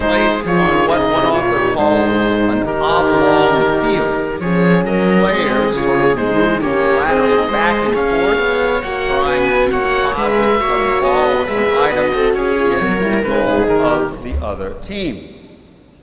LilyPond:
<<
  \new Staff \with { instrumentName = "oboe" } { \time 4/4 \tempo 4 = 136 c''4 cis''4 dis''4 cis''4 | c''2 ais'2~ | ais'2 cis''4 dis''4~ | dis''4 cis''4 c''4 cis''4 |
dis''2 f''2 | fis''4 gis''4 fis''4 e''4~ | e''4 dis''4 e''4 dis''4 | cis''2 b'4 ais'4 | }
  \new Staff \with { instrumentName = "viola" } { \time 4/4 gis'2.~ gis'8 g'8 | gis'2 g'2~ | g'2 gis'4 ais'4 | gis'2. g'4 |
gis'4 c''4 cis''2~ | cis''4 b'4 cis''4 b'4 | cis''4. b'2 a'8 | gis'4 ais'4. gis'4 g'8 | }
  \new Staff \with { instrumentName = "horn" } { \time 4/4 dis'4 f'4 dis'4 f'8 dis'8~ | dis'1~ | dis'2 cis'2 | c'4 f'4 dis'4 cis'4 |
c'8 dis'8 gis'2. | fis'2. gis'4 | fis'2 gis'4 fis'4~ | fis'8 f'8 fis'8 e'8 dis'2 | }
  \new Staff \with { instrumentName = "cello" } { \time 4/4 gis4 f8 dis8 cis8 c8 ais,4 | gis,2 dis2~ | dis2 f4 fis4 | gis4 cis4 gis4 ais4 |
c'4 gis4 cis'4 b4 | ais4 b4 ais4 gis4 | ais4 b4 gis8 ais8 b8 c'8 | cis'4 fis8 g8 gis8 gis,8 dis4 | }
>>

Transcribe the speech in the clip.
place on what one author calls an oblong field. The players sort of move laterally back and forth trying to deposit some ball or some item in the goal of the other team.